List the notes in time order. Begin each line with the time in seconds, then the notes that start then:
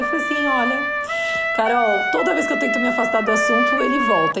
0.00 D5
1.07 E5
1.65 F#5
2.18 E5
3.26 D5
3.77 C#5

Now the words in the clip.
Eu falei assim, olha, Carol, toda vez que eu tento me afastar do assunto, ele volta.